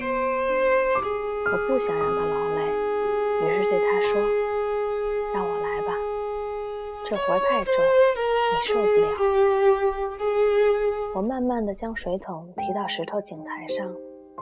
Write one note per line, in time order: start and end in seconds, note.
0.00 1.02 C5
1.02 7.12 G#4
7.14 7.65 C#5
7.65 8.15 C5
8.15 8.66 A#4
8.66 9.17 G#4
9.17 10.17 G4
10.17 11.19 G#4